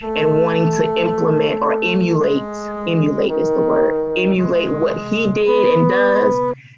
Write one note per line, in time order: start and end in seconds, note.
0.01 2.18 A3
2.18 3.27 G#3
3.27 4.36 D#3
4.36 5.45 G#3
5.45 6.54 B3